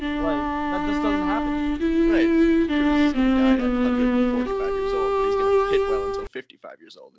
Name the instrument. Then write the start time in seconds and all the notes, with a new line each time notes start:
viola
0.00 D4
1.80 E4
2.68 D4
3.13 C4
3.58 B3
4.45 G4